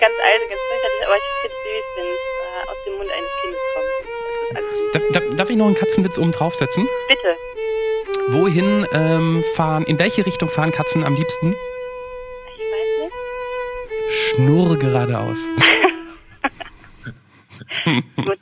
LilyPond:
\new Staff \with { instrumentName = "violin" } { \time 4/4 \tempo 4 = 119 ais'4 c''4 cis''4 c''4~ | c''2 cis''4 c''4 | ais'4 gis'2 a'4 | b'2. a'4 |
g'4 c''8 b'4 a'8 b'4~ | b'1~ | b'4 a'4 b'4. a'8~ | a'4 gis'4 e'2 | }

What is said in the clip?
ganz alt und ganz fürchterlich, aber ich finde es süß, wenn es äh, aus dem Mund eines Kindes kommt. Dann ist das alles darf, darf, darf ich noch einen Katzenwitz oben draufsetzen? Bitte. Wohin ähm, fahren, in welche Richtung fahren Katzen am liebsten? Ich weiß nicht. Schnurr geradeaus. Gut,